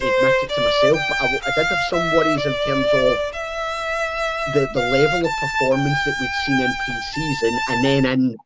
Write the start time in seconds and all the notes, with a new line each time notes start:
0.00 C5
0.49 D5
0.93 G5
1.42 F5
1.93 E5
2.36 D5
3.32 E5
4.75 F5
5.24 A5
5.71 G5
7.12 A5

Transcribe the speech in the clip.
to admit it to myself, but I, I did have some worries in terms of the the level of performance that we'd seen in pre-season and then in